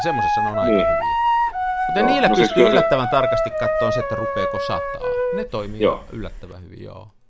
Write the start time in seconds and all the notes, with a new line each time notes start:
0.00 G#5
0.53 E5
1.00 A#5
1.52 F#5
2.49 E5
3.00 F#5
3.11 E5
3.50 D#5
4.00 C#5
5.00 B4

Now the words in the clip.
Semmoisessa ne on aika Niin. hyviä. Mutta Joo, niillä no siis pystyy se- yllättävän tarkasti katsoa se, että rupeeko sataa. Ne toimii Joo. yllättävän hyvin, joo.